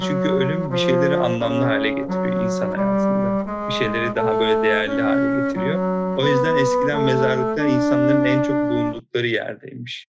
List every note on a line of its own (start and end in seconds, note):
0.00 0.68 F#3
0.69 1.38 F3
1.38 2.07 C#3
2.08 2.75 F#3
2.75 3.44 G3
3.45 4.14 G#3
4.15 4.84 A3
4.85 5.54 C#4
5.55 6.20 F#3
6.20 6.89 B3
6.92 7.56 A3
7.56 8.94 D4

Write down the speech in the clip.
Çünkü ölüm bir şeyleri anlamlı hale getiriyor insan hayatında. Bir şeyleri daha böyle değerli hale getiriyor. O yüzden eskiden mezarlıklar insanların en çok bulundukları yerdeymiş.